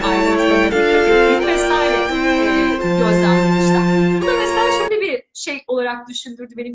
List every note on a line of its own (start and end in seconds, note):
0.00 0.71 A3
0.00 0.72 E4
0.00 0.69 C#5
0.00 0.35 A5
0.37 0.71 G5
0.69 1.07 D4
0.69 2.09 F4
0.69 1.39 A4
0.69 1.40 F5
1.08 1.42 C4
1.40 2.09 A#3
1.40 2.11 D5
1.40 2.79 G5
2.09 2.79 C4
2.09 2.78 E4
2.09 4.20 C5
2.78 4.22 F3
2.78 4.87 F4
2.78 4.20 A5
4.20 4.88 A#3
4.20 4.88 C#5
4.20 4.88 A#5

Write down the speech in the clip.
ayrıntılarına dikkat ettiğini vesaire e, gözlemlemişler. Bu da mesela şöyle bir şey olarak düşündürdü beni.